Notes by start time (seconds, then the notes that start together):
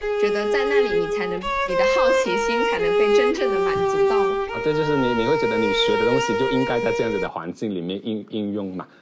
0.01 G#4
1.41 C#5
1.68 C5
2.25 A#4
2.78 G#4
3.37 G4
4.48 A#4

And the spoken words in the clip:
觉得在那里，你才能你的好奇心才能被真正的满足到啊！对，就是你你会觉得你学的东西就应该在这样子的环境里面应应用嘛。